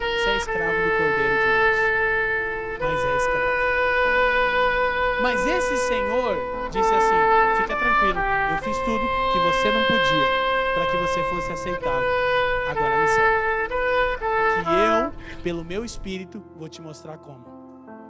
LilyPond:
\new Staff \with { instrumentName = "oboe" } { \time 4/4 \tempo 4 = 127 ais'4 a'2.~ | a'2 b'2~ | b'1~ | b'2~ b'16 a'4.~ a'16~ |
a'16 d''4 g'4 c''4.~ c''16~ | c''1~ | c''4 b'2 a'4~ | a'4 b'4 a'4 e'4 | }